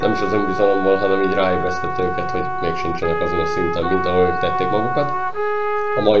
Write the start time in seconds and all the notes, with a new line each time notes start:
0.00 F#4
3.02 G#4
3.81 F#4
5.34 G#4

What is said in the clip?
nem is az önbizalomból, hanem így ráébresztette őket, hogy még sincsenek azon a szinten, mint ahol ők tették magukat. A mai